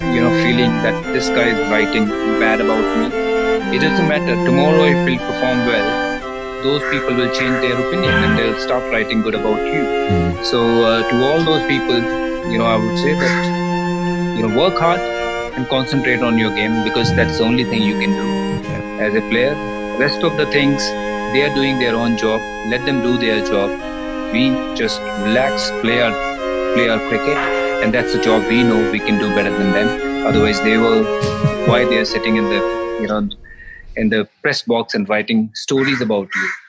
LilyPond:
<<
  \new Staff \with { instrumentName = "violin" } { \time 4/4 \tempo 4 = 58 g''4 f''4 e''4 f''8 g''8 | a''4 g''4 e''2~ | e''4 f''4 g''2 | a''2 f''4 g''4~ |
g''4 ais''4 gis''2~ | gis''1 | fis''4 f''8 dis''8 f''4 fis''4 | gis''8 fis''8 f''4 dis''4 cis''4 | }
  \new Staff \with { instrumentName = "violin" } { \time 4/4 c''8 b'8 a'4 g'4 a'8 ais'8 | c''4 d''4 c''2~ | c''4 gis'4 cis''4 c''4~ | c''2 d''4 ais'4~ |
ais'2 c''2~ | c''2 cis''4 dis''4 | c''4 cis''8 c''8 cis''8 c''8 ais'4 | gis'4. cis''4 c''8 ais'4 | }
  \new Staff \with { instrumentName = "viola" } { \time 4/4 e'8 d'8 c'8 d'8 e'8 d'8 c'4 | f'4 d'4 g'2~ | g'4 f'2 e'4 | f'2. dis'4~ |
dis'1~ | dis'2 f'4 dis'4 | gis'4. fis'8 gis'4 fis'8 f'8 | dis'4 cis'8 gis'4 fis'8 f'4 | }
  \new Staff \with { instrumentName = "cello" } { \time 4/4 e4 a4 c'8 ais8 a8 g8 | f4 b4 c'2~ | c'4 cis'4 ais4 c'4 | f2 ais4 dis'4~ |
dis'4 g4 gis2~ | gis2 cis'4 c'4 | gis4 cis'2 dis'8 cis'8 | c'4 cis'4 gis4 ais4 | }
>>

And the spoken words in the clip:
you know feeling that this guy is writing bad about me it doesn't matter tomorrow if you'll perform well those people will change their opinion and they'll start writing good about you mm. so uh, to all those people you know i would say that you know work hard and concentrate on your game because mm. that's the only thing you can do yeah. as a player rest of the things they are doing their own job let them do their job we just relax play our play our cricket and that's the job we know we can do better than them. Otherwise they will why they are sitting in the you know in the press box and writing stories about you.